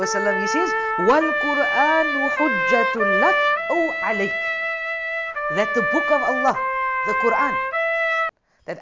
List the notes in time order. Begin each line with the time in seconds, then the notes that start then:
0.01 A4
1.20 D5
2.36 C5
2.99 D5
3.56 E5
5.35 D5
6.54 C5
7.71 E5